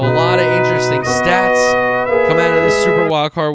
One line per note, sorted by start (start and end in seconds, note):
0.00 1.03 B2
0.00 1.05 D#4
0.00 1.03 F#4
0.00 1.02 B4
1.02 2.07 B3
1.02 2.08 F#4
1.02 3.10 B4
1.02 2.05 D#5
2.05 2.59 A#3
2.05 3.10 G#4
2.05 3.08 E5
2.63 3.10 G#3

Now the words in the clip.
lot of interesting stats come out of this Super Wildcard